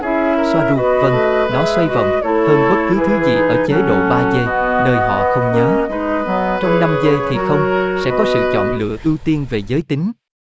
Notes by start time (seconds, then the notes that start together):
0.00 C#4 E4 G#4 E5
0.37 A#4
0.74 B3 F#4 B4 D#5
1.10 A3
1.48 G#3 G#4 E5
1.86 F#4 D#5
2.21 A3 E4 A4 C#5
2.94 E3 G#4 B4
3.30 D#4
3.67 F#3 C#4 F#4 A4
4.41 B2 B3 D#5
5.14 B3
5.51 A#3 C#4
5.88 G#3 D#4 B4
6.23 F#3 B3
6.59 E3 G#4 C#5
6.98 C#3
7.32 F#3 F#4 A#4
8.06 B2 B4 D#5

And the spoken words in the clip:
Soaru, vâng, nó xoay vòng, hơn bất cứ thứ gì ở chế độ 3D, nơi họ không nhớ. Trong 5D thì không, sẽ có sự chọn lựa ưu tiên về giới tính.